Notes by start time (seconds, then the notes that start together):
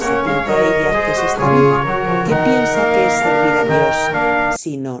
0.00 A#3 C#4 C#5 F#5
0.25 G#3 F5
0.46 F#3 A#4 D#5
0.91 G#3 G#4 C5
1.16 F#4
1.35 C#3 F4 G#4 C#5
1.82 F#3 F#4 A#4
2.05 F3
2.29 D#3 D#4 F#5
2.75 A#3 F5
3.23 D4
3.67 D#3 D#4 G5
4.12 A#3 D4 F5